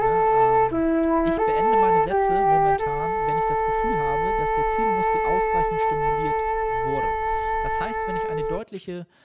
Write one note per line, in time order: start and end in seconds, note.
0.00 0.69 A4
0.71 1.38 E4
1.38 2.07 A4
2.09 2.78 G4
2.78 8.59 A4